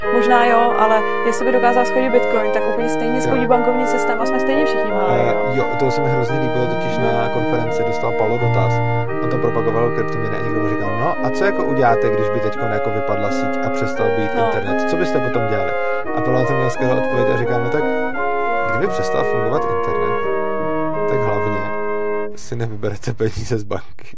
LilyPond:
<<
  \new Staff \with { instrumentName = "trumpet" } { \time 4/4 \tempo 4 = 86 dis''4 d''4 dis''4 f''8 g''16 gis''16 | g''4 f''4 dis''4 f''4~ | f''4 g''2 f''4~ | f''4 dis''2.~ |
dis''2 f''2 | g''4 gis''4 f''4 dis''4 | gis''4 fis''4 f''4 dis''4 | cis''2 c''2 | }
  \new Staff \with { instrumentName = "horn" } { \time 4/4 b'4 ais'2 c''4 | ais'4. gis'8 g'4 c''4 | ais'1~ | ais'1 |
gis'8 ais'8 c''4 cis''2~ | cis''4 dis''4 cis''8 c''8 ais'4 | c''4 ais'4 gis'8 cis''8 ais'4~ | ais'2 gis'2 | }
  \new Staff \with { instrumentName = "trombone" } { \time 4/4 gis'8 fis'8 f'4 dis'2~ | dis'4 d'4 dis'2 | d'4 dis'2. | d'4 g'2~ g'8 f'8 |
dis'4 gis'2. | ais'4 gis'2 fis'8 f'8 | dis'8 c'8 cis'8 dis'8 f'4 fis'4 | f'4 dis'2. | }
  \new Staff \with { instrumentName = "tuba" } { \time 4/4 gis2 g4 gis4 | dis4 ais4 c'8 ais8 gis4 | ais4 dis8 f8 g8 dis8 ais4 | ais,4 dis2 dis'8 cis'8 |
c'4 gis4 cis'4 c'4 | ais4 c'4 cis'4 dis'8 cis'8 | c'8 gis8 ais8 c'8 cis'8 ais8 fis8 gis8 | ais8 gis8 g8 dis8 gis2 | }
>>